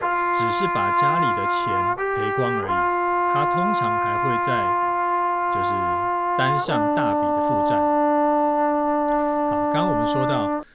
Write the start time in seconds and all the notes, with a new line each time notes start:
0.01 F4
1.97 G4
2.67 F4
6.69 D4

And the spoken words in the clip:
只是把家里的钱赔光而已，他通常还会在就是担上大笔的负债。好，刚刚我们说到，